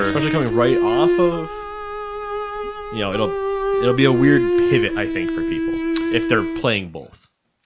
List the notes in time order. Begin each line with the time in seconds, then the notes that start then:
0.00 D#4
0.49 F4
1.32 G#4
3.12 G4
3.99 F4
4.89 E4